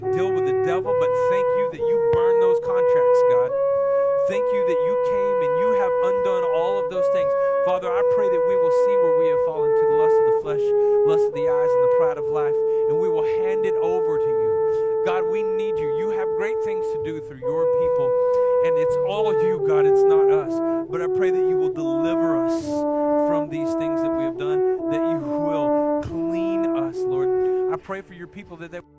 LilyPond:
\new Staff \with { instrumentName = "horn" } { \time 4/4 \tempo 4 = 69 fis'4 b'4 ais'4 b'4 | cis''4 b'2. | cis''4 b'2 a'4 | gis'4 b'4 a'2~ |
a'1 | b'2 a'8 g'4 e'8 | fis'4 e'4 d'4 e'4 | fis'8 e'8 d'4 e'4 fis'4 | }